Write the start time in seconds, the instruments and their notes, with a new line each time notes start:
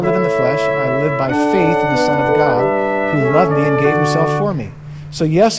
0.00 tuba A3, trombone E4, horn C#5, trumpet E5
1.26 tuba D4, trombone D4, horn A4, trumpet F#5
1.61 tuba C#4
1.91 tuba B3, horn B4
2.26 tuba A3
2.56 tuba G3, trumpet E5
3.18 tuba A3, trombone C#4, horn A4
3.49 trumpet D5
3.83 tuba D3, trombone F#4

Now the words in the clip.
live in the flesh, I live by faith in the Son of God, who loved me and gave himself for me. So, yes,